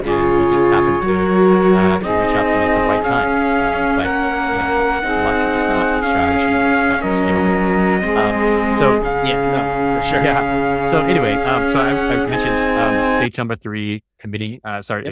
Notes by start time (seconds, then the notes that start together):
0.00 C#3 F4 G#4
0.06 C#5
1.00 F#3 F#4 A#4
2.02 C4 D#4 G#4 D#5
3.02 C#4 F5
4.02 A#3 A#4 F#5
5.02 C4 D#4 G#4
6.01 C#4 F5
7.00 F#3 A#4 D#5
8.00 G#3 C4 G#4
9.01 C#3 C#4 F5
11.27 C#4
11.76 F#5
12.27 C4 D#4 G#5